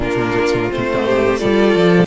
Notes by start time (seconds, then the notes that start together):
0.00 A#3 D4 F4 A#4
0.70 A3 C4 C5
1.05 G4
1.38 G3 F4 A4 D5
1.75 F3